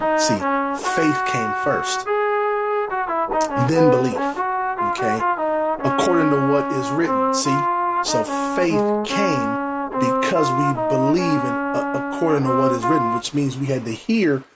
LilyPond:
\new Staff \with { instrumentName = "trombone" } { \time 4/4 \tempo 4 = 145 dis'4 cis'4 fis'2~ | fis'4 gis'2 fis'8 e'8 | dis'8 cis'8 b4 cis'8 fis'4 f'8 | fis'8 f'8 dis'4 cis'2~ |
cis'4 c'4 f'4. dis'8 | cis'4 gis4 cis'2 | c'4 f'4 dis'4 cis'4~ | cis'2 c'4 f'4 | }